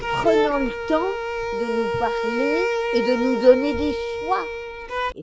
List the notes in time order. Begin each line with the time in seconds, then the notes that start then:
0.00 A#4
0.25 A4
0.52 A#4
4.89 B4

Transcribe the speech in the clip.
prenant le temps de nous parler et de nous donner des choix. Et